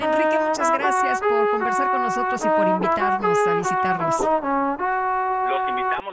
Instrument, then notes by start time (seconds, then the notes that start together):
trombone
0.00 D#4
0.59 E4
0.82 F#4
1.21 G#4
1.60 F#4
2.40 D#4
2.82 E4
3.00 F#4
3.22 G#4
3.63 F#4
3.99 E4
4.21 D#4
4.42 C#4
4.79 F#4